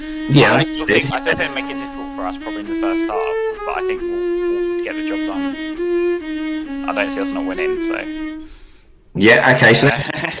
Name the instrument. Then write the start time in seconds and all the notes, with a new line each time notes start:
viola
0.00 D#4
0.87 C#4
2.40 D#4
2.67 E4
3.11 A4
3.56 G#4
3.75 F#4
3.99 F4
4.89 D#4
5.33 C#4
5.53 D#4
5.77 F4
6.20 D#4
6.65 C#4
7.54 F#4
7.76 E4
8.00 D#4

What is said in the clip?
yeah. I I still think- think I still think make it difficult for us probably in the first half, but I think we'll we'll get the job done. I don't see us not winning. So Yeah, okay, so that's